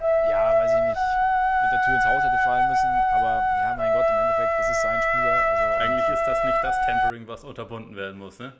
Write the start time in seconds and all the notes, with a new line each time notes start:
0.00 E5
0.94 F#5
3.77 E5
6.63 F#5